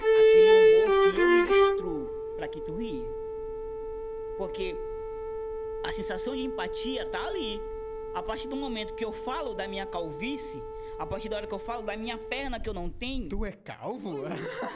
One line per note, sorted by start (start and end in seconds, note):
0.00 0.86 A4
0.86 1.16 G4
1.16 1.46 F4
1.48 1.77 G4
1.77 12.46 A4